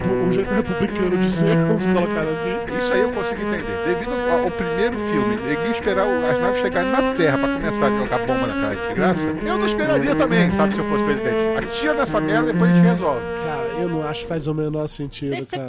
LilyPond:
\new Staff \with { instrumentName = "cello" } { \time 4/4 \tempo 4 = 134 b,4 b8 ais8 gis8 fis8 e4 | fis8 gis8 ais4 b4 ais8 gis8 | ais4 b4 ais4 gis4 | ais4 b2 c'4 |
cis'4 gis4 ais8 c'8 cis'8 ais8 | fis8 dis8 gis4 cis8 dis8 f8 g8 | gis4 a4 ais4 dis4 | f4 ais2. | }